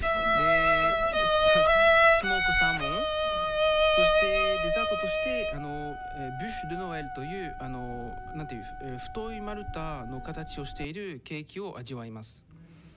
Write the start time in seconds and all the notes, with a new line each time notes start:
0.02 E5
1.12 D#5
1.66 E5
2.23 F#5
2.80 D#5
5.56 F#5